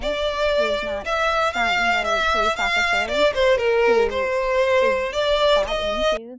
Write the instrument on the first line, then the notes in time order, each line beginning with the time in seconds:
violin
0.01 D5
1.05 E5
1.53 F5
2.04 E5
2.56 F5
3.07 D5
3.34 C5
3.57 A#4
4.10 C5
5.12 D5
5.67 D#5